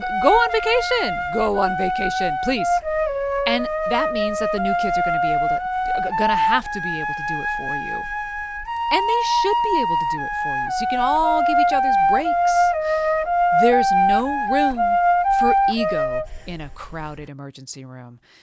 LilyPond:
\new Staff \with { instrumentName = "flute" } { \time 4/4 \tempo 4 = 118 fis''4 f''2 fis''4~ | fis''4 f''8 dis''8 cis''4 dis''4~ | dis''4 f''2 fis''4 | a''4 gis''2.~ |
gis''4 ais''2. | gis''4 fis''4 f''4 g''4 | f''4 dis''4 f''4 g''4 | gis''8 g''8 f''4 g''4 dis''4 | }